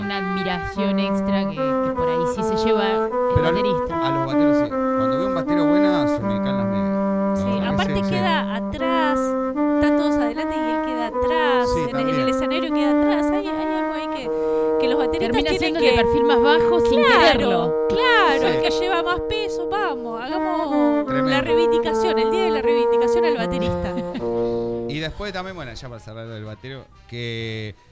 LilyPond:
\new Staff \with { instrumentName = "bassoon" } { \time 4/4 \tempo 4 = 77 g'4 g4 c'8 b8 a4 | b4 e'8 d'8 c'4 d'4 | g2.~ g16 c'8.~ | c'16 d'4 dis'4 b4 c'8.~ |
c'16 d'4 dis'4 dis4.~ dis16~ | dis16 ais2 dis4.~ dis16~ | dis2 dis'8 d'8 c'8 ais8 | a4 ais4 f4 ais,4 | }